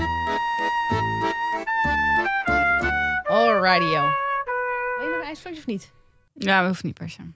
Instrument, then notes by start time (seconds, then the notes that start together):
trumpet
0.00 A#5
1.65 A5
2.24 G5
2.45 F5
2.82 F#5
3.25 D5
3.66 C#5
4.46 B4